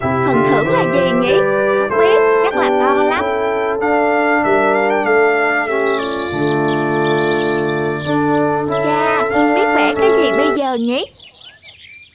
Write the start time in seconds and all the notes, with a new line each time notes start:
0.00 C3 E4 G4 E5
0.32 D3 F4
0.61 E3 G4 C5
0.93 F3
1.25 G3 B4 D5
1.89 A3 E4 A4 C5
2.50 B3 D4 G4 G5
3.17 C#4 E4 A4
3.79 D4 F5
4.43 G3 A#4 E5
4.74 F5
4.90 G5
5.04 A3 A4 F5
5.67 C#4 G4 E5
5.98 F4 D5
6.31 D3 A3
8.05 D4 A4
8.67 C#4 E4 E5
9.30 D4 F5
9.93 A3 C#4 E5
10.28 G4